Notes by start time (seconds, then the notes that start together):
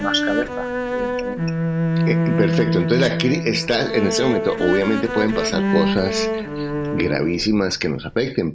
0.00 D4
0.47 B3
1.37 E3
3.68 A3
4.58 D4
4.82 C#4
5.06 B3
5.30 A3
5.51 G3
5.98 A3
6.45 D3